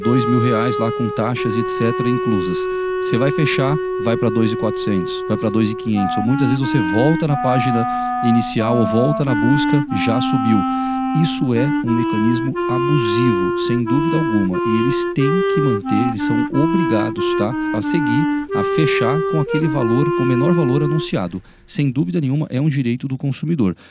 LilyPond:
\new Staff \with { instrumentName = "clarinet" } { \time 4/4 \tempo 4 = 91 gis'2 fis'2~ | fis'1~ | fis'4 b8 cis'8 dis'4 b4~ | b4 a4 d'4 c'4~ |
c'4. d'8 e'4 f'4~ | f'4 e'4 f'4 g'4 | c'8 d'8 e'4 f'8 dis'8 d'4 | g'4. ais'16 dis'16 f'2 | }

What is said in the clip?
dois mil reais lá com taxas e etc. inclusas. Você vai fechar, vai para 2.400, vai para 2.500. Ou muitas vezes você volta na página inicial ou volta na busca, já subiu. Isso é um mecanismo abusivo, sem dúvida alguma, e eles têm que manter, eles são obrigados, tá, a seguir, a fechar com aquele valor, com o menor valor anunciado. Sem dúvida nenhuma, é um direito do consumidor.